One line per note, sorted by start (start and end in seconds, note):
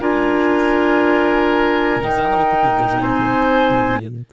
0.00 2.00 D4
0.00 2.00 F4
0.00 3.00 A#4
0.00 2.01 G#5
2.01 3.99 D#4
2.01 3.00 D#4
2.01 3.01 G5
3.00 3.99 C4
3.00 3.99 C5
3.00 3.99 G#5